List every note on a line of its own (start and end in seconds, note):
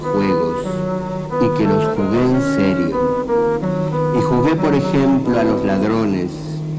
0.02 0.63 B3
0.63 1.28 F#3
1.29 1.61 B3
1.63 1.96 A3
1.97 2.29 G#3
2.30 2.91 C#4
2.91 3.23 B3
3.27 3.59 A#3
3.60 3.90 F#3
3.90 4.55 B3
4.57 5.22 F#3
5.23 5.87 B2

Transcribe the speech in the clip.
juegos y que los jugué en serio. Y jugué, por ejemplo, a los ladrones,